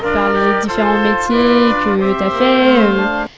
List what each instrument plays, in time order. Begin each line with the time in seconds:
0.00 double bass D4, oboe F4 D5, trombone A#4
0.33 double bass D#4, oboe G4
0.67 double bass F4, trombone F4, oboe A4 C5
1.29 double bass E4, oboe B4 D5
1.66 double bass D4
1.99 double bass C4, trombone G4, oboe C5 E5
2.31 double bass A#3
2.61 double bass A3, trombone C4, oboe F5
2.96 trombone D4